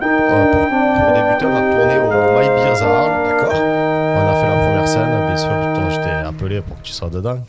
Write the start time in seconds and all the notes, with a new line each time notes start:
0.00 D#4 A#4 G5
0.35 D4
0.70 C4 D4 D5
1.07 B3
1.40 C4 D#4 G4
1.74 A#3
2.10 G#3 C5 F5
2.80 A#3 D4 A#4
3.48 D#3 D#4 G5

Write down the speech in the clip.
euh, pour, pour débuter, on a tourné au My Beers à Arles. D'accord. On a fait la première scène, bien sûr, toi je t'ai appelé pour que tu sois dedans.